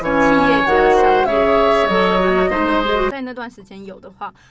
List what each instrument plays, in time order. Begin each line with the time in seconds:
0.00 bassoon E3, clarinet C#4, oboe C#5, flute G#5
0.65 bassoon D#3, clarinet F#4, flute F#5
0.96 oboe C5
1.24 bassoon C#3, clarinet G#4, oboe C#5, flute E5
1.86 bassoon F#3, clarinet A4, flute D#5
2.19 clarinet F#4
2.49 bassoon G#3, clarinet D#4, oboe C5
2.84 clarinet G#4
2.95 clarinet F#4